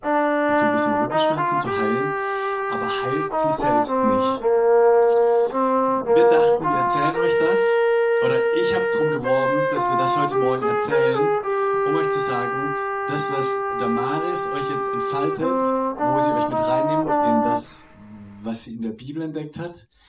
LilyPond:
\new Staff \with { instrumentName = "trombone" } { \time 4/4 \tempo 4 = 109 d'2 dis'8 f'8 g'4~ | g'2 dis'8 d'8 c'4 | ais2 c'4 ais4 | f'4 ais'2.~ |
ais'8. c''4 f'4 g'8 gis'8 ais'16~ | ais'16 gis'8 g'2.~ g'16~ | g'1 | c'4 d'4 dis'4 d'4 | }